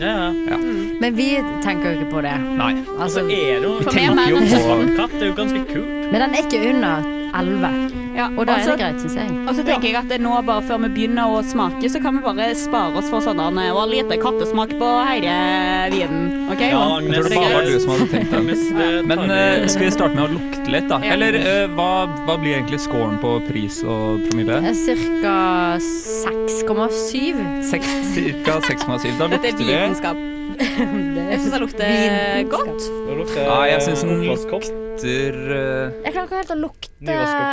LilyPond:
\new Staff \with { instrumentName = "viola" } { \time 4/4 \tempo 4 = 53 e'4 d'4 c'8 g'4 f'8 | e'8 d'16 c'16 d'4. c'8 b4~ | b4 c'2 d'4 | a4 d'4 cis'4 fis'4 |
e'4 d'4 cis'4 d'4~ | d'4 e'2 a4 | cis'4 d'2 cis'4 | a1 | }